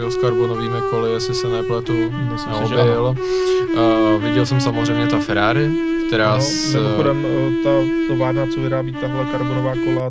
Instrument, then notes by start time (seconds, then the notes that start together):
viola
0.01 F#4
0.54 G4
1.05 F#4
1.86 E4
2.10 D4
3.16 F#4
3.67 E4
4.20 D4
4.47 C#4
4.72 D4
5.26 E4
6.32 D#4
6.84 E4
8.93 D4
9.74 E4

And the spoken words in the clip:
jo, s karbonovými koly, jestli se nepletu, Myslím si, že ano. Uh, viděl jsem samozřejmě ta Ferrari, která ano, s... Mimochodem, ta továrna, co vyrábí tahle karbonová kola,